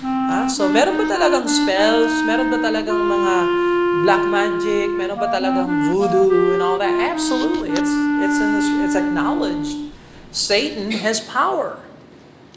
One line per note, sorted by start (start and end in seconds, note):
0.00 0.56 C4
0.56 0.84 D4
0.85 1.12 D#4
1.12 1.40 F4
1.42 1.71 D4
1.73 2.86 D#4
2.86 5.12 F4
5.13 5.39 A#3
5.39 5.65 C4
5.65 5.93 D4
5.98 6.26 A#3
6.27 6.81 G4
6.81 7.09 F4
7.09 7.65 D#4
7.65 9.91 D4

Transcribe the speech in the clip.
Ah, so meron ba talagang spells? Meron ba talagang mga black magic? Meron ba talagang voodoo and all that? Absolutely. It's it's in this it's acknowledged. Satan has power.